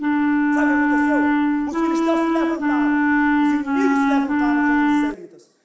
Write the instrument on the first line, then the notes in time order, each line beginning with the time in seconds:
clarinet
0.00 D4
1.71 E4
2.58 D4
3.64 C#4
4.27 D4